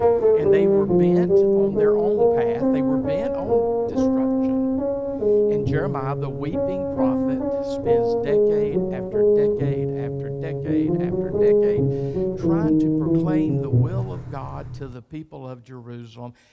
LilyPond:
\new Staff \with { instrumentName = "tuba" } { \time 4/4 \tempo 4 = 138 ais8 a8 g4 f4 g4 | gis4 ais4 c'4 cis'4 | ais4 c'2 cis'4 | gis4 cis2 cis'4 |
c'4 cis'4 ais4 gis4 | fis4 gis4 cis2~ | cis8 dis8 f8 fis8 gis4 cis4 | fis8 e8 dis4 e8 dis8 cis8 b,8 | }